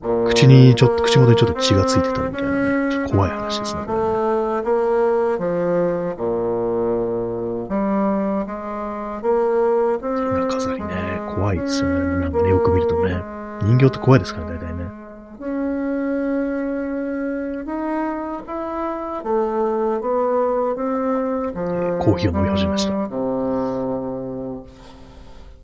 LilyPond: \new Staff \with { instrumentName = "bassoon" } { \time 4/4 \tempo 4 = 78 ais,4 ais4 c'4 cis'4 | gis4 a4 ais4 f4 | ais,2 g4 gis4 | ais4 c'4 gis4 cis'4 |
ais4 gis2. | cis'2. dis'4 | e'4 a4 b4 c'4 | f4 g4 c2 | }